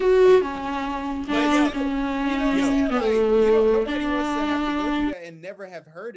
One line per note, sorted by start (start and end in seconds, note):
0.00 0.41 F#4
0.41 1.27 C#4
1.27 1.70 D4
1.73 2.90 C#4
2.90 3.00 B3
3.00 3.86 A3
3.87 5.13 D4